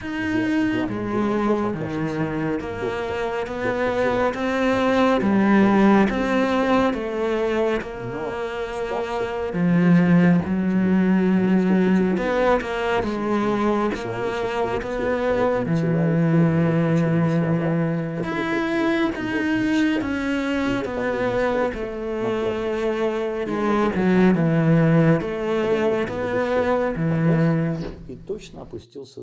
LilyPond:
\new Staff \with { instrumentName = "cello" } { \time 4/4 \tempo 4 = 69 dis'4 gis4 dis4 ais4 | b4 c'4 g4 c'4 | a4 ais2 f4 | fis2 b8 ais8 gis4 |
ais4 b4 e2~ | e4 e'4 dis'4 cis'4 | b4 a2 gis8 fis8 | e4 a4 b4 e4 | }